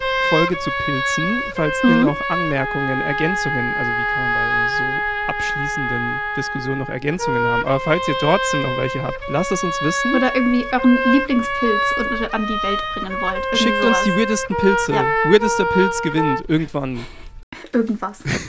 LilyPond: \new Staff \with { instrumentName = "oboe" } { \time 4/4 \tempo 4 = 117 c''4 cis''2 c''4 | cis''4 gis'2.~ | gis'1~ | gis'2 ais'4 c''4~ |
c''2 cis''2~ | cis''4 c''4 cis''2 | dis''4. cis''8 c''2~ | c''16 ais'8. a'4 ais'4. a'8 | }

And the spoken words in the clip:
Folge zu Pilzen. Falls ihr Mhm. noch Anmerkungen, Ergänzungen, also wie kann man bei so abschließenden Diskussion noch Ergänzungen haben, aber falls ihr trotzdem noch welche habt, lasst es uns wissen. Oder irgendwie euren Lieblingspilz und, an die Welt bringen wollt. Irgendwie Schickt uns sowas. die weirdesten Pilze. Ja. Weirdester Pilz gewinnt irgendwann. Irgendwas.